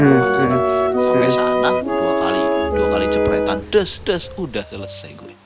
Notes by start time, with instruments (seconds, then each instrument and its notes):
0.00 tuba A#3, horn F#4, saxophone C#5, clarinet F#5
0.48 clarinet E5
0.93 tuba B3, saxophone B4, clarinet D#5
1.80 tuba C#4, horn E4, saxophone G#4, clarinet C#5
2.71 tuba G#3, horn D#4, clarinet B4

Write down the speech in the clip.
Hmm, manah nih. hmm. Sampai sana dua kali, dua kali jepretan, des des, udah selesai gue.